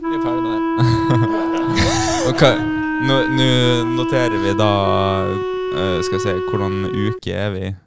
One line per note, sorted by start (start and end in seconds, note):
0.00 2.40 E4
2.40 3.59 D#4
3.59 4.79 E4
4.81 7.19 F#4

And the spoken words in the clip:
Vi er ferdig med det. Ok, Nå nå noterer vi da eh, Skal vi se, hvordan uke er vi?